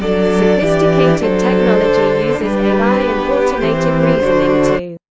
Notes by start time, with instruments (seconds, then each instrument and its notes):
0.00 cello F#3, viola D4, violin A4 D5
0.61 cello E3, violin G4
1.20 cello F#3, violin A4 C5
1.80 cello D3
2.42 cello G3, violin G4 B4
3.02 cello B3
3.59 cello E3, viola C4, violin C5
4.20 cello D3, viola D4, violin F#4